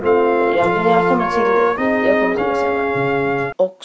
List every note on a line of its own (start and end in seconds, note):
0.00 0.61 A3
0.00 0.57 C4
0.00 0.59 F4
0.00 1.18 F5
0.57 1.20 F3
0.57 1.75 F4
0.57 1.18 A4
1.18 1.77 A#3
1.18 1.77 A#4
1.18 1.77 C#5
1.76 2.36 C4
1.76 2.35 D#4
1.76 3.53 G#4
1.76 2.35 D#5
2.37 3.53 C#4
2.37 2.94 C#4
2.37 3.53 F5
2.94 3.53 C#3